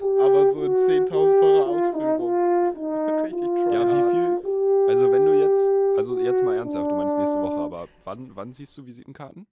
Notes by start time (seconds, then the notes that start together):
0.00 G4
0.57 F#4
1.10 G4
1.65 F4
1.93 D#4
2.18 F4
2.74 D#4
3.31 F4
4.44 G4
6.08 F#4
6.63 D4